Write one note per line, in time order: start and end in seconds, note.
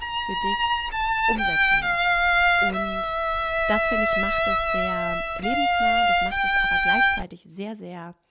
0.00 0.90 A#5
0.92 1.36 A5
1.38 1.82 G5
1.82 2.71 F5
2.73 5.41 E5
5.43 6.31 F5
6.31 7.20 G5